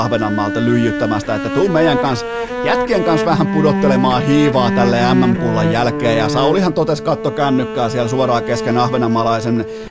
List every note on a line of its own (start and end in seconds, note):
0.00 1.23 D4
1.26 1.66 C#4
1.66 2.07 B3
2.08 2.48 A#3
2.48 2.89 B3
2.89 3.28 A3
3.28 4.10 G3
4.13 4.54 A3
4.55 4.93 G3
4.93 5.34 F#3
5.36 5.77 E3
5.77 6.58 D3
6.58 9.87 A3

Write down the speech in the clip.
Ahvenanmaalta lyijyttämästä, että tuu meidän kanssa jätkien kanssa vähän pudottelemaan hiivaa tälle MM-kullan jälkeen. Ja Saulihan totesi katto kännykkää siellä suoraan kesken ahvenanmaalaisen